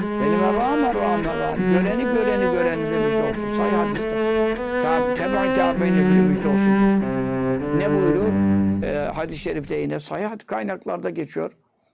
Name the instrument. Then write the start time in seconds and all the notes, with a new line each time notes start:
cello
0.00 G#3
0.61 A#3
0.93 G#3
1.25 A#3
1.57 F#3
1.87 B3
2.73 A3
3.34 G#3
3.97 A3
4.56 B3
5.20 C4
5.75 F#3
6.42 G3
7.00 C3
7.60 D3
8.20 G2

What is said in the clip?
Ve limen ra'men ra'men ra'ani. Göreni göreni görene de müjde olsun. Say hadiste. Tebi tabiine bile müjde olsun diyor. E ne buyuruyor? Ee, hadis-i şerifte yine sahih kaynaklarda geçiyor.